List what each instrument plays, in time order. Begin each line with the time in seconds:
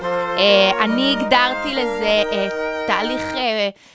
0.00 bassoon F3, trombone F4, trumpet A4, violin C5
0.45 bassoon A#3, trumpet A#4, violin C#5
0.86 bassoon G3, trombone D#4, violin D#5
1.29 bassoon G#3, trumpet C5, violin F5
1.73 bassoon A#3, trombone D4, trumpet A#4
2.14 bassoon D#3, trombone D#4, violin G5
3.02 bassoon D#4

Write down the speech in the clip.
אה, אני הגדרתי לזה אה, תהליך, אה,